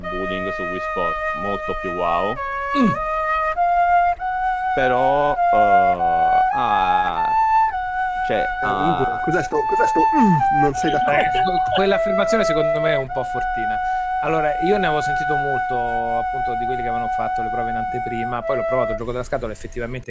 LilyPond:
\new Staff \with { instrumentName = "flute" } { \time 4/4 \tempo 4 = 101 dis''1 | cis''4 dis''4 f''4 fis''4~ | fis''4 f''4 fis''4 gis''4 | a''4 fis''2. |
a''4. g''8 fis''2 | e''2 fis''2~ | fis''1~ | fis''2. e''4 | }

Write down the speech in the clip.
bowling su Wii Sport. Molto più wow. Però, eh, ah, cioè, Eh, ah, Ugo, cos'è sto? Cos'è sto? Mm, non sei Eh, d'accordo? Quell'affermazione secondo me è un po' fortina. Allora, io ne avevo sentito molto appunto di quelli che avevano fatto le prove in anteprima, poi l'ho provato il gioco della scatola, è effettivamente